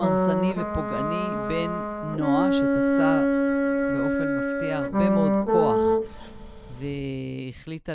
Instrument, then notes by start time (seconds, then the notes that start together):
bassoon
0.00 F#3
0.55 G#3
2.19 C#4
4.91 G3
5.45 A3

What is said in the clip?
הרסני ופוגעני בין נועה, שתפסה באופן מפתיע הרבה מאוד כוח, והחליטה